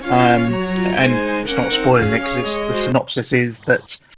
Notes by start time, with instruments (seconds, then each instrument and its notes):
0.00 cello C#4, viola F4, violin C#5 F5
0.48 cello F#3, viola F#4, violin A#5
0.76 viola F4
0.97 cello G#3, viola D#4, violin C5 G#5
1.43 cello A#3, viola C#4, violin A#4 F#5
1.70 cello C4, viola D#4
1.95 cello C#4, viola F4, violin G#4 F5
2.08 viola F#4
2.20 viola G#4, violin C#5
2.43 cello G#3, violin D#5
2.69 viola F#4, violin C5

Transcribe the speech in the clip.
Um, and it's not spoiling it because it's the synopsis is that